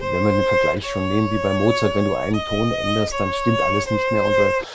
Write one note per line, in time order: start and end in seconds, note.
0.00 0.77 C5
0.82 2.33 C#5
2.33 3.10 D#5
3.10 3.85 C#5
3.85 4.62 C5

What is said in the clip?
Wenn wir den Vergleich schon nehmen, wie bei Mozart, wenn du einen Ton änderst, dann stimmt alles nicht mehr. Und bei,